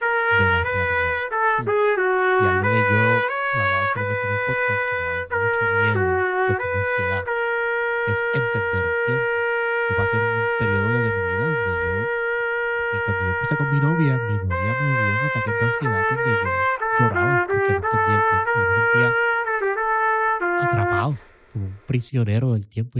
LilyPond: \new Staff \with { instrumentName = "trumpet" } { \time 4/4 \tempo 4 = 91 ais'4 b'4 a'8 gis'8 fis'4 | b'4 cis''4 b'2 | ais'4 fis'4 b'4 ais'4~ | ais'1~ |
ais'1~ | ais'2 c''4. ais'8 | a'8 ais'8 c''8 a'8 f'8 g'8 a'4 | ais'4. a'16 g'16 a'4 f'4 | }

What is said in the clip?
de la realidad. Y algo que yo lo hablaba anteriormente en mi podcast, que me ha dado mucho miedo, cuestión de ansiedad, es entender el tiempo. Yo pasé un periodo de mi vida donde yo, cuando yo empecé con mi novia, mi novia me vio en ataques de ansiedad donde yo lloraba porque no entendía el tiempo. Yo me sentía atrapado, como un prisionero del tiempo.